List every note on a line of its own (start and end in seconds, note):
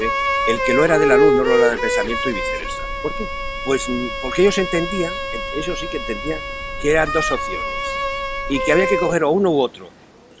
0.00 0.57 C#5
0.57 0.86 C5
0.87 1.44 G#4
1.44 1.73 A#4
1.77 2.07 B4
2.09 2.32 C#5
2.32 2.61 C5
2.63 7.05 C#5
7.06 7.34 D#5
7.34 8.52 C#5
8.53 9.12 C5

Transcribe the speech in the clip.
¿eh? El que lo era de la luz no lo era del pensamiento y viceversa. ¿Por qué? Pues porque ellos entendían, ellos sí que entendían, que eran dos opciones y que había que coger o uno u otro.